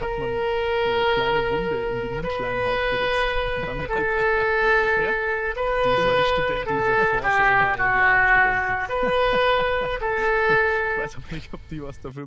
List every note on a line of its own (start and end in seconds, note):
0.00 2.22 A#4
2.23 3.88 B4
3.88 5.55 A4
5.56 6.66 B4
6.66 7.21 A4
7.22 7.77 G4
7.77 8.88 F#4
8.88 9.99 B4
10.01 11.12 A4